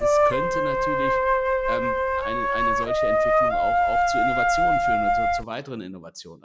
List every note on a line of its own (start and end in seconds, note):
0.00 0.31 D5
0.31 2.21 C5
2.21 2.85 C#5
2.86 3.50 D#5
3.50 5.41 F5